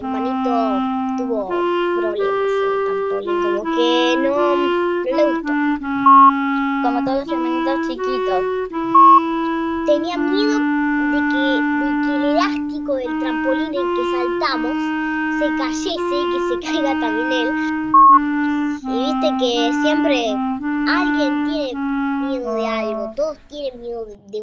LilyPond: \new Staff \with { instrumentName = "clarinet" } { \time 4/4 \tempo 4 = 83 c'2 f'4 g'4~ | g'8 f'8 e'4 f'4 e'8 d'8 | cis'2 e'4 fis'4 | e'2 d'2~ |
d'2 dis'4 f'4 | dis'2 f'4 dis'4~ | dis'4 d'4 c'4 d'4 | c'8 d'4. cis'4 a4 | }